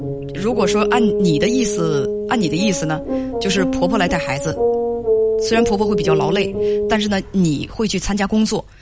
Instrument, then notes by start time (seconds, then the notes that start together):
tuba
0.00 C#3
0.50 G#3
2.56 C#4
3.08 C4
3.32 A#3
3.55 C4
4.06 C#4
4.56 A#3
5.03 A3
5.54 A#3
5.78 G#3
6.04 G3
6.53 G#3